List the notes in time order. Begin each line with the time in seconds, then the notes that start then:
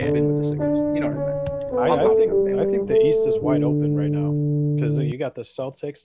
0.00 D3
0.59 D4
1.15 C#4
1.71 B3
2.00 A3
2.29 G3
2.89 A3
3.41 D3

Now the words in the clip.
you've been with the Sixers. You know what I meant. I, I think I think the East is wide open right now because you got the Celtics.